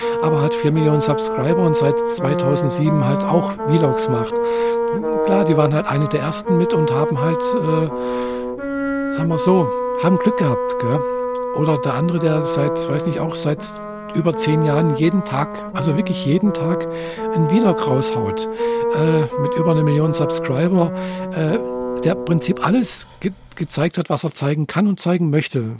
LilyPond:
\new Staff \with { instrumentName = "bassoon" } { \time 4/4 \tempo 4 = 84 ais4 a4 ais4 f4 | g4 a4 ais4 dis4 | gis4 ais4 b4 b,4 | cis'4 b2.~ |
b4 e2 gis4 | a4 gis4 fis4 e4 | a2 ais4 b4 | e4 fis4 b,2 | }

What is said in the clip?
aber hat vier Millionen Subscriber und seit 2007 halt auch Vlogs macht. Klar, die waren halt eine der ersten mit und haben halt, äh, sagen wir so, haben Glück gehabt, gell? Oder der andere, der seit, weiß nicht, auch seit über zehn Jahren jeden Tag, also wirklich jeden Tag ein Vlog raushaut, äh, mit über eine Million Subscriber, äh, der im Prinzip alles ge gezeigt hat, was er zeigen kann und zeigen möchte.